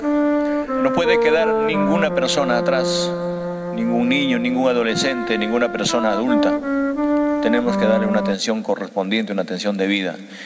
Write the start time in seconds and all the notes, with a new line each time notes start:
0.00 D4
0.67 C4
1.02 A#3
1.37 A3
1.71 G3
2.06 F3
4.86 F4
5.88 E4
6.26 D4
6.60 C#4
6.95 D4
7.65 G3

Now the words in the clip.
No puede quedar ninguna persona atrás ningún niño, ningún adolescente, ninguna persona adulta. Tenemos que darle una atención correspondiente, una atención debida.